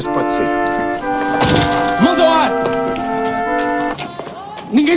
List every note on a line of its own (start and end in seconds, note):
0.00 0.99 D4
0.00 0.98 F4
0.00 0.99 A4
0.00 1.02 F5
0.99 1.96 B3
0.99 1.99 D4
0.99 2.96 G4
0.99 1.52 G5
1.53 2.01 F5
1.96 2.45 C4
1.96 3.44 C4
1.96 2.96 E5
2.46 2.95 A#3
2.96 3.44 A3
2.96 3.95 A4
2.96 3.94 F5
3.44 3.93 B3
3.44 3.94 D4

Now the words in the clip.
se pode ser. Mãos ao ar! Ninguém